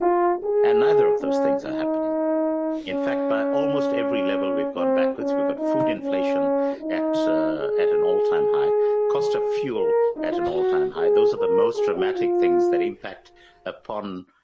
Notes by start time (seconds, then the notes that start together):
0.00 F4
0.42 G#4
1.20 C#4
1.63 D#4
2.83 C#4
4.74 C4
5.18 C#4
5.55 D#4
5.96 C#4
6.80 D#4
7.58 G#4
9.75 A#4
10.16 D#4
10.31 F4
10.50 F#4
10.95 G#4
11.36 A#4
11.74 G#4
11.96 F#4
12.14 F4